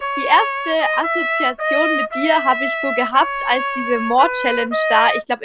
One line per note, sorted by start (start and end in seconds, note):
0.00 0.78 C#5
0.79 1.02 D#5
1.02 1.55 E5
1.58 2.10 D#5
2.10 3.13 E5
3.13 4.17 C#5
4.17 4.70 B4
4.70 5.22 D#5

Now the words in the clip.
die erste Assoziation mit dir habe ich so gehabt, als diese Mord-Challenge da, ich glaube,